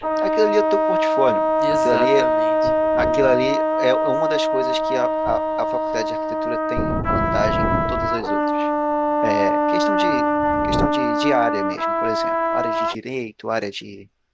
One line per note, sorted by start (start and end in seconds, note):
0.02 7.04 D#4
7.04 8.22 E4
8.25 11.76 D4
11.76 12.94 E4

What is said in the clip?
Aquilo ali é o teu portfólio, mano. Aquilo ali é, Exatamente. aquilo ali é uma das coisas que a, a, a faculdade de arquitetura tem vantagem em todas as outras. É questão de, questão de, de área mesmo, por exemplo, área de direito, área de